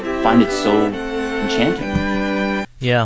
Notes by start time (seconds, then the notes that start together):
0.00 C4 E4 G4 E5
0.46 B3 D4
0.90 A3 C4 A4 F#5
1.76 G3 D4 B4 G5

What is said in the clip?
find it so enchanting. Yeah.